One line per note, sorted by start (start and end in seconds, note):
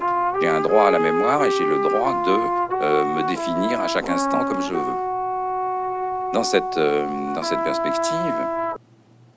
0.00 0.33 F4
0.33 0.67 G4
0.68 1.35 G#4
1.38 2.03 G4
2.03 2.70 F4
2.70 3.35 F#4
3.35 4.02 E4
4.05 4.72 C#4
4.72 7.41 F#4
7.41 8.76 E4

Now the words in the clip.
j'ai un droit à la mémoire et j'ai le droit de euh, me définir à chaque instant comme je veux. Dans cette, dans cette perspective,